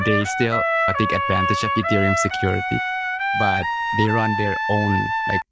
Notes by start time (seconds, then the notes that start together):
0.00 D5
0.24 F#5
0.50 E5
0.94 C#5
1.83 E5
2.30 F#5
3.19 G5
3.62 A#5
4.07 A5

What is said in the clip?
they still take advantage of Ethereum security, but they run their own like